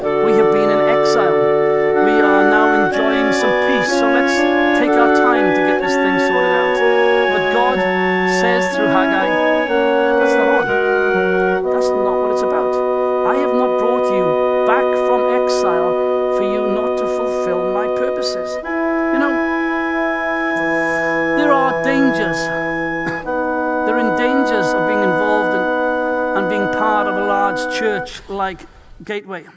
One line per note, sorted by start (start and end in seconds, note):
0.00 1.92 D3
0.00 3.86 F#4
0.00 2.91 A4
0.00 1.94 D5
1.92 2.89 D4
1.92 2.91 F#5
2.91 3.39 C#4
2.91 3.88 D5
2.91 4.84 G#5
3.39 3.86 B3
3.86 4.34 C#4
3.86 4.83 F4
3.86 4.85 C#5
4.35 5.80 D4
4.84 8.71 F#4
4.84 5.34 A4
4.84 5.31 F#5
5.31 5.79 B4
5.31 5.80 G#5
5.79 6.30 C#4
5.79 10.15 C#5
5.79 6.76 A5
6.30 6.78 B3
6.76 7.27 A#3
6.76 7.72 G#5
7.28 7.74 G#3
7.74 8.70 F#3
7.74 8.72 A5
8.70 9.18 C#4
8.70 9.19 E4
8.70 9.68 G#5
9.18 9.67 B3
9.18 9.65 D#4
9.65 10.64 A#3
9.65 10.62 C#4
9.65 11.62 F#5
10.17 10.65 B4
10.62 11.12 G#3
10.62 18.61 F#4
10.62 11.60 A#4
11.12 11.60 F#3
11.60 18.61 B3
11.60 28.05 B4
11.60 18.63 D#5
18.61 20.55 E4
18.61 23.22 E4
18.61 23.23 G#5
20.55 23.22 E3
23.22 28.07 B3
23.22 28.06 D#4
23.22 28.08 F#5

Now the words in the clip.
We have been in exile. We are now enjoying some peace, so let's take our time to get this thing sorted out. But God says through Haggai, that's not on. That's not what it's about. I have not brought you back from exile for you not to fulfill my purposes. You know, there are dangers. there are dangers of being involved in, and being part of a large church like Gateway.